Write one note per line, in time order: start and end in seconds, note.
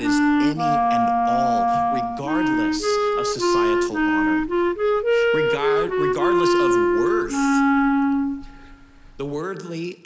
0.00 0.55 D4
0.55 2.23 A#3
2.23 2.79 D#4
2.79 3.35 G#4
3.38 3.90 F4
3.90 4.46 D#4
4.47 4.75 F4
4.76 5.02 G#4
5.02 5.58 A#4
5.58 5.86 G#4
5.87 6.15 F#4
6.16 7.28 F4
7.28 8.40 C#4